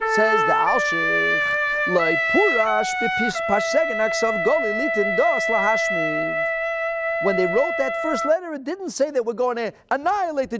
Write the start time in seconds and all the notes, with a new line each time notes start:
0.01 A4
0.65 D5
1.98 E5
2.66 F#5
3.34 E5